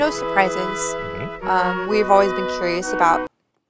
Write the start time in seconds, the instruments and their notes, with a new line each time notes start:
0.00 bassoon E3, clarinet G#4, oboe B4, flute E5
1.40 bassoon F#3, clarinet F#4, oboe A#4, flute C#5
1.87 bassoon B2, oboe B4, flute D#5
2.80 clarinet D#4, oboe F#4, flute B4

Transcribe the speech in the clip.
no surprises. Mm-hmm. Um, we've always been curious about